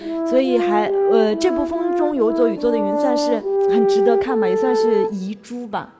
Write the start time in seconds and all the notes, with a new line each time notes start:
0.00 E4
0.42 F4
0.85 G4
1.30 E4
1.70 F4
2.15 E4
2.55 D4
3.41 G4
4.26 A4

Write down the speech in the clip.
所以还呃这部风中有朵雨做的云算是很值得看吧，也算是遗珠吧。